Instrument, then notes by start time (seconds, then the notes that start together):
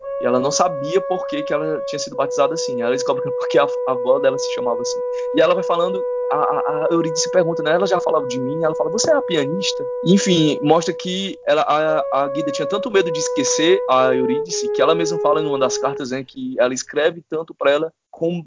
horn
0.00 C#5
2.11 B4
11.84 C#5
12.90 B4
13.96 A4
14.48 G#4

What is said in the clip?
E ela não sabia por que, que ela tinha sido batizada assim. Ela descobre que é porque a, a avó dela se chamava assim. E ela vai falando, a, a Eurídice pergunta, né? Ela já falava de mim, ela fala, você é a pianista? Enfim, mostra que ela, a, a Guida tinha tanto medo de esquecer a Eurídice, que ela mesma fala em uma das cartas, né, que ela escreve tanto para ela com